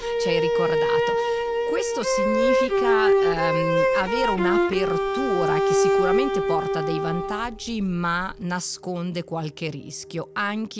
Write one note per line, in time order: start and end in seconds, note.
0.00 2.02 A#4
2.02 2.69 C5
2.69 3.36 G4
3.36 4.04 C5
4.06 4.38 A#4
4.38 4.71 F4
4.73 7.42 G4